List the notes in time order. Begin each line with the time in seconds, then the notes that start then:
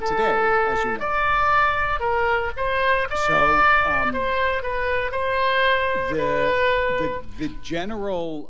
0.00 A4
0.99 D5
1.99 A#4
2.56 C5
3.09 D5
4.13 C5
4.62 B4
5.11 C5
6.17 B4